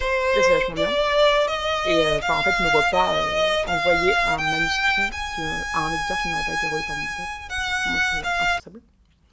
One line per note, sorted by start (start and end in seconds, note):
0.00 0.72 C5
0.76 1.47 D5
1.47 2.21 D#5
2.21 2.92 F5
2.92 3.66 D#5
3.67 4.37 F5
4.37 5.10 G5
5.12 7.49 G#5
7.49 8.22 F#5
8.23 8.60 F5